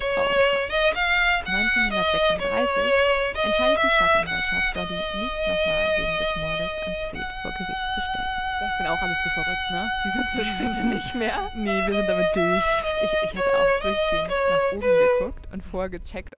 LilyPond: \new Staff \with { instrumentName = "violin" } { \time 4/4 \tempo 4 = 126 cis''4. dis''8 f''4 fis''4 | dis''4 cis''2 dis''4 | e''4 fis''4 dis''2~ | dis''2. fis''4~ |
fis''1~ | fis''1~ | fis''8 e''8 dis''4 e''4 dis''4 | cis''4 dis''4 cis''4 b'4 | }